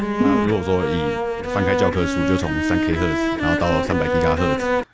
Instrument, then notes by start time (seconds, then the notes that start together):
cello
0.00 G#3
0.50 A#3
1.44 B3
1.94 C#4
2.44 D#4
2.94 E4
3.39 D4
3.61 C4
3.91 B3
4.37 C4
4.59 B3